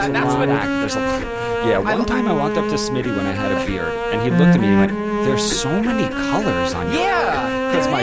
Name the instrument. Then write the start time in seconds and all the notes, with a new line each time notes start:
cello
0.00 C#3
0.62 C#4
0.89 C4
1.22 A#3
1.81 G#3
3.04 C#4
3.35 C4
3.68 A#3
4.29 F3
4.58 G3
4.90 G#3
5.53 A#3
5.86 C4
6.11 C#4
6.42 C4
6.72 A#3
7.34 C4